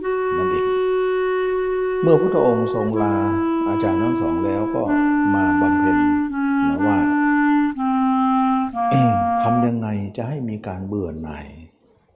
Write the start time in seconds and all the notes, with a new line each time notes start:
0.00 F#4
2.92 E4
4.84 D4
6.29 C#4
6.76 D4
7.74 C4
8.72 A#3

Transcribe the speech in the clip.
นั่นเองเมื่อพระองค์ทรงลาอาจารย์ทั้งสองแล้วก็มาบำเพ็ญนะว่าทำยังไงจะให้มีการเบื่อหน่าย